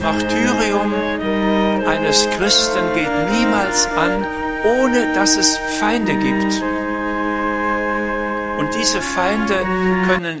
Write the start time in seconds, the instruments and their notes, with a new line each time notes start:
0.00 cello G#2 D#4, flute G#4, clarinet C5
0.60 cello G#3
0.91 clarinet C#5
1.18 cello G3, flute A#4, clarinet D#5
1.77 cello G#3, flute G#4, clarinet C5
2.39 cello A3, flute C5, clarinet F5
2.99 cello A#3 D4, flute A#4
3.28 cello C4 D#4
3.60 cello D4 F4
3.89 cello A#3 D4
4.19 cello D#4, clarinet G5
6.02 cello G3, clarinet A#5
6.60 cello G#3, flute C5, clarinet G#5
8.98 cello C#4 F4, flute C#5
9.61 cello F#3 F#4, clarinet A#5
9.90 cello F4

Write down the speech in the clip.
Martyrium eines Christen geht niemals an, ohne dass es Feinde gibt. Und diese Feinde können